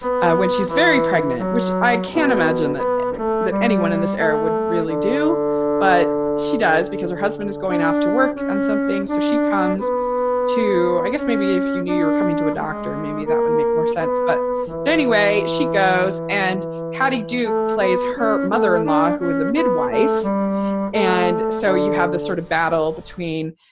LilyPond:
\new Staff \with { instrumentName = "bassoon" } { \time 4/4 \tempo 4 = 86 b4 e4 fis4 b,4 | b8 a8 g4 a4 d4~ | d2. d'4 | cis'4 d'4 b2 |
cis'4 d'4 gis4 ais4 | b4 e2.~ | e4 a8 b8 cis'8 a8 d'8 cis'8 | b8 a8 g4 a4 d4 | }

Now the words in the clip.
uh, when she's very pregnant, which I can't imagine that that anyone in this era would really do, but she does because her husband is going off to work on something, so she comes to i guess maybe if you knew you were coming to a doctor maybe that would make more sense. But, but anyway she goes and patty duke plays her mother-in-law who is a midwife. And so you have this sort of battle between